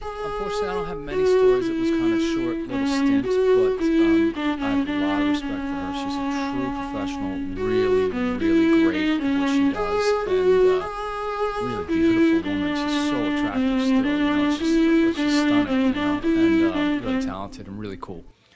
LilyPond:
\new Staff \with { instrumentName = "viola" } { \time 4/4 \tempo 4 = 111 gis'2 fis'4 e'4~ | e'4 cis'4 fis'4 e'4 | d'8 cis'8 d'4 cis'2~ | cis'2 fis'4 b8 e'8~ |
e'8 dis'8 cis'4 gis'4 fis'4 | gis'2 e'4 d'4~ | d'4 c'4 d'4 e'4 | d'4 c'8 d'8 e'4 d'8 c'8 | }